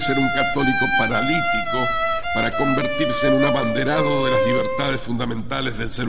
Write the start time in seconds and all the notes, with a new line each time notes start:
0.00 F5
0.58 G5
1.10 F5
1.65 E5
2.23 F5
2.52 E5
2.79 D5
3.90 C5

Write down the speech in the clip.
ser un católico paralítico para convertirse en un abanderado de las libertades fundamentales del ser